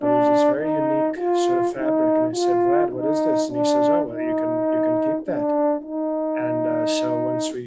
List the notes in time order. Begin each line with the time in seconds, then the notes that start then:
0.01 D4
0.57 D#4
1.16 F4
1.76 D#4
2.32 F4
2.91 D#4
3.49 D4
4.08 D#4
5.26 D4
5.81 D#4